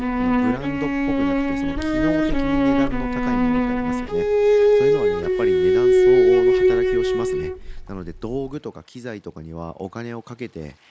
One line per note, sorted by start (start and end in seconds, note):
0.00 0.58 B3
0.62 1.77 C#4
1.77 2.32 D#4
2.32 2.90 C#4
2.90 4.05 B3
4.08 5.22 G#4
5.22 7.53 F#4